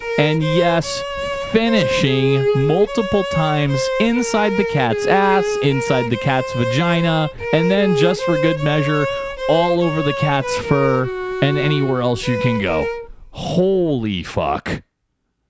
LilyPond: \new Staff \with { instrumentName = "violin" } { \time 4/4 \tempo 4 = 147 ais'4 c''4 cis''2 | c''4 gis'2 cis''4~ | cis''4 c''4 ais'2 | gis'2 ais'4 c''4~ |
c''2 ais'4 gis'4 | c''4 cis''2 c''4 | cis''4. b'8 ais'4 fis'4~ | fis'2 b'4 ais'4 | }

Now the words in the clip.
And yes, finishing multiple times inside the cat's ass, inside the cat's vagina, and then just for good measure, all over the cat's fur and anywhere else you can go. Holy fuck.